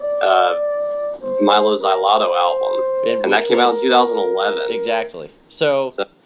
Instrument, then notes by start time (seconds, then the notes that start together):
horn
0.00 D5
1.21 C5
1.80 A#4
2.12 C5
3.34 A#4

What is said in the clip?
uh, Mylo Xyloto album, and that which came out in 2011. Exactly. So, So-